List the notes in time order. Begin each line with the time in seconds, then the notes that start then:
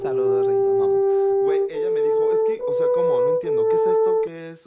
0.00 G4
1.72 A4
2.59 B4
3.43 A4